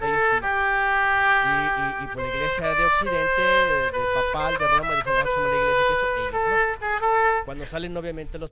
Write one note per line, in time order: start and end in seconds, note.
0.00 0.41 A4
0.41 2.16 G4
2.17 2.61 C5
2.62 3.05 D5
3.05 3.92 C5
3.92 4.36 B4
4.38 4.59 C5
4.59 4.81 D5
4.82 5.03 E5
5.05 5.24 C5
5.24 6.32 B4
6.32 6.76 A4
6.81 7.01 G#4
7.01 7.44 A4